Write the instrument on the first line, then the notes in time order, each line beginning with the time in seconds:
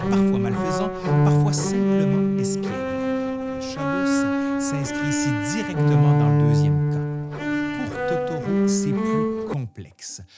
double bass
0.00 G3
0.54 F#3
1.06 D3
1.61 G3
2.70 C4
3.75 C#4
4.84 D4
5.74 D3
7.38 D4
7.93 B3
8.43 G3
8.96 A3